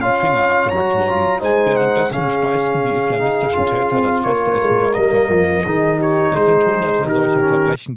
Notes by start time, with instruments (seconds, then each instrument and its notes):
0.00 tuba C#4, trombone F4, horn C#5, trumpet F5
0.69 tuba F#3, trombone F#4, trumpet A#5
1.09 trombone F4
1.39 tuba G#3, trombone D#4, horn C5, trumpet G#5
1.76 trumpet F#5
2.11 tuba C#3, trombone C#4, horn G#4, trumpet F5
3.18 trombone D#4
3.52 tuba C#4, trombone F4
3.91 tuba C4
4.23 tuba A#3, horn A#4, trumpet C#5
4.61 tuba G#3
4.93 tuba G3, trombone A#3, trumpet D#5
5.29 tuba F3
5.65 tuba D#3, trombone D#4, horn G#4
5.97 horn G4, trumpet C#5
6.34 tuba G#3, horn G#4, trumpet C5
7.02 tuba D#3, horn G4
7.08 trumpet A#4
7.40 trombone C#4